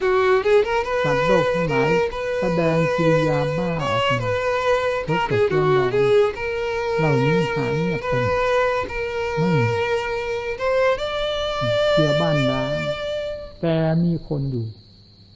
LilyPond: \new Staff \with { instrumentName = "violin" } { \time 4/4 \tempo 4 = 142 fis'4 gis'8 ais'8 b'2 | ais'4 b'2.~ | b'4 cis''4 b'2 | ais'8 gis'8 fis'4 gis'4 ais'4~ |
ais'2. b'4~ | b'4 ais'2.~ | ais'4 c''4 d''2~ | d''1 | }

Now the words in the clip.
สัตว์โลกทั้งหลายแสดงกิริยาบ้าออกมาสดสดร้อนร้อนเหล่านี้หายเงียบไปหมดไม่มีที่ว่าบ้านร้างแต่มีคนอยู่